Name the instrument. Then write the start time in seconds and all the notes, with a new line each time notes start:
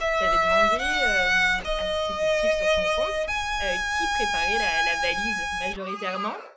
violin
0.00 E5
0.78 F#5
1.64 D#5
3.27 G#5